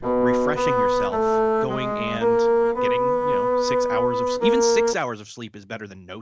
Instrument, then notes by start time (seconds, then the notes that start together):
bassoon
0.02 B2
0.55 B3
1.11 A3
1.68 G#3
2.19 A#3
2.74 B3
4.40 A#3